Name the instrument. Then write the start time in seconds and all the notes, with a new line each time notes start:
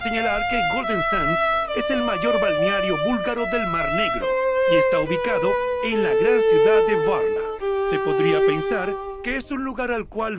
violin
0.00 F5
0.83 E5
1.67 D5
3.37 E5
4.21 C5
5.05 B4
5.90 A4
7.59 G4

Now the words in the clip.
señalar que Golden Sands es el mayor balneario búlgaro del Mar Negro y está ubicado en la gran ciudad de Varna. Se podría pensar que es un lugar al cual